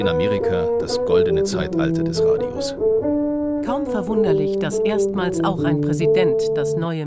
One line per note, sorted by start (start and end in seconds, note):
0.00 0.41 B3
0.41 0.84 A#3
0.88 1.08 B3
1.08 1.27 A3
1.27 1.48 G3
1.52 1.71 F#3
1.71 2.14 E3
2.15 2.36 A3
2.37 2.55 B3
2.55 2.76 C#4
2.78 3.00 A3
3.01 3.65 D4
3.65 3.86 C#4
3.86 4.07 B3
4.09 4.25 A3
4.25 4.68 G3
4.71 4.92 A3
4.93 5.14 G3
5.15 5.33 F#3
5.33 5.54 E3
5.58 5.98 D3
5.98 6.84 A3